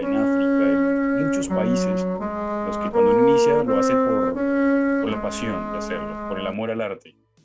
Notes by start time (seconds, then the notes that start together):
0.00 C#4
1.49 F#3
2.19 G#3
2.92 A#3
3.65 C4
4.33 C#4
5.10 G#3